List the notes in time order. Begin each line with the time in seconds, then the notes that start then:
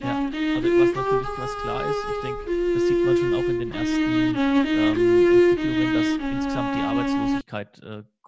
0.00 C#4
0.32 D#4
0.62 F4
0.94 G4
1.23 G#4
2.47 F4
3.74 D#4
4.34 C#4
4.64 D#4
4.95 F4
5.56 D#4
6.19 C#4